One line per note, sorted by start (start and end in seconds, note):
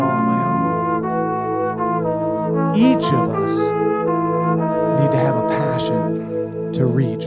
0.00 1.02 F4
1.02 1.77 F#4
1.77 2.03 F4
2.03 2.53 D#4
2.53 2.78 C#4
2.81 3.02 D#4
3.02 3.28 F4
3.33 3.57 G4
3.57 4.06 G#4
4.06 4.58 F4
4.59 6.13 D#4